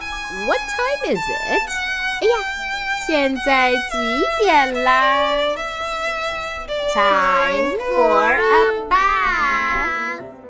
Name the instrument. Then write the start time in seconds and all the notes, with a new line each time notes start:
violin
0.00 G#5
1.15 A5
1.67 F#5
2.21 G5
3.35 F#5
3.90 E5
4.43 F#5
4.74 E5
5.01 D5
5.56 E5
6.68 D5
7.20 C#5
7.79 B4
8.35 A4